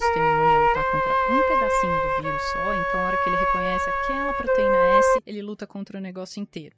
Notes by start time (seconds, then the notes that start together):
0.00 A#4
0.74 C5
2.23 C#5
4.46 C5